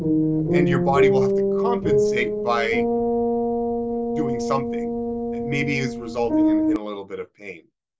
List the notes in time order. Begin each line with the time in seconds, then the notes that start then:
0.00 D#3
0.48 F3
0.93 G3
1.84 G#3
2.72 A#3
6.29 D#4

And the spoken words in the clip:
And your body will have to compensate by doing something that maybe is resulting in, in a little bit of pain,